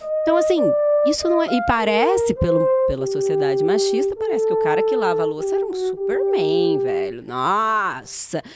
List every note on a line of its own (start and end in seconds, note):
0.00 0.57 D#5
0.57 1.17 D5
1.19 1.47 D#5
1.47 1.77 F5
1.78 2.36 A#4
2.36 2.96 C5
2.97 4.16 G4
4.16 5.36 A4
5.38 5.68 G4
5.69 5.96 F#4
5.96 7.16 G4